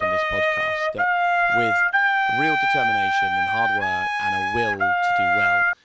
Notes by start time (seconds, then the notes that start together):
0.00 D#5
0.97 F5
1.92 G5
3.80 G#5
4.79 F5